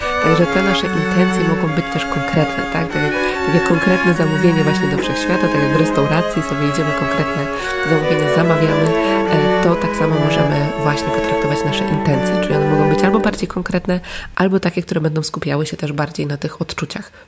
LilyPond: <<
  \new Staff \with { instrumentName = "violin" } { \time 4/4 \tempo 4 = 144 fis''4 f''4 fis''2 | f''2. fis''8 gis''8 | a''4 gis''4 ais''2 | gis''2~ gis''16 dis''4 e''8.~ |
e''2~ e''16 fis''4 d''8.~ | d''16 e''8 d''8 cis''4 d''4 b'8.~ | b'16 d''4 cis''2~ cis''8.~ | cis''4 d''4 b'2 | }
  \new Staff \with { instrumentName = "flute" } { \time 4/4 d''4 cis''2.~ | cis''2. a'8 b'8 | cis''1 | c''2.~ c''16 cis''8.~ |
cis''2.~ cis''16 b'8.~ | b'4~ b'16 a'2 b'8.~ | b'16 gis'4 a'2~ a'8.~ | a'2 g'2 | }
  \new Staff \with { instrumentName = "cello" } { \time 4/4 b'8 a'8 gis'4 a'2 | gis'2. fis'4~ | fis'4 f'4 fis'2 | dis'2~ dis'16 gis'4.~ gis'16~ |
gis'2~ gis'16 fis'4.~ fis'16~ | fis'16 e'2 fis'4 e'8.~ | e'1~ | e'4 d'2. | }
  \new Staff \with { instrumentName = "cello" } { \time 4/4 b4 cis'4 fis2 | cis'2. d'4 | cis'2 fis2 | gis2.~ gis16 cis'8.~ |
cis'2~ cis'16 ais4 b8 a16~ | a16 gis4 a8 g8 fis4 gis8.~ | gis16 e4 a2~ a8. | g4 fis4 g2 | }
>>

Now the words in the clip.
Także te nasze intencje mogą być też konkretne, tak? Tak jak takie konkretne zamówienie właśnie do wszechświata, tak jak w restauracji sobie idziemy konkretne zamówienie, zamawiamy, e, to tak samo możemy właśnie potraktować nasze intencje, czyli one mogą być albo bardziej konkretne, albo takie, które będą skupiały się też bardziej na tych odczuciach.